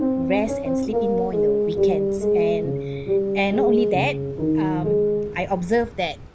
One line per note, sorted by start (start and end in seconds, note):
0.00 0.44 C4
0.47 0.65 C#4
0.65 0.87 C4
0.92 1.31 A#3
1.31 1.75 G#3
1.76 2.20 G3
2.20 2.64 G#3
2.64 3.06 C#3
3.06 3.50 G3
3.51 3.93 G#3
3.93 4.37 C#3
4.38 4.82 D#3
4.83 5.27 G#3